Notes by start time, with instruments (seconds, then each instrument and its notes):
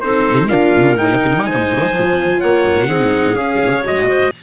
0.00 bassoon C4, viola D#4, clarinet A4, trumpet C5
0.47 bassoon D4, viola F4, clarinet A#4, trumpet F5
0.96 bassoon D#4, viola D#4, trumpet G5
1.44 bassoon G#3, clarinet C5, trumpet G#5
1.91 bassoon F3, viola F4
2.40 bassoon A#3, clarinet C#5, trumpet F#5
2.86 bassoon C4, viola D#4, clarinet G#4
3.33 bassoon C#4, viola G#4, trumpet F5
3.57 clarinet C#5
3.83 bassoon G#3, viola F#4, trumpet D#5
4.08 clarinet C5